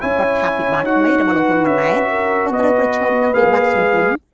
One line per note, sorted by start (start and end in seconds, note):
0.00 0.82 C#4
0.00 0.83 E4
0.00 1.26 C#5
0.00 0.84 G#5
0.82 1.66 D#4
0.82 3.33 F#4
0.82 1.65 F#5
1.27 2.10 B4
1.65 2.49 C#4
1.65 2.48 E5
2.10 2.51 A#4
2.49 3.33 B3
2.49 4.15 B4
2.49 3.33 D#5
3.33 3.75 A#3
3.33 4.15 G#4
3.33 4.15 F5
3.77 4.15 G#3